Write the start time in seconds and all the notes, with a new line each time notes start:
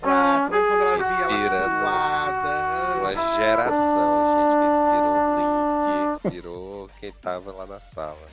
0.04 C#4
0.51 G#4
0.99 F#4
3.15 E4
3.68 D4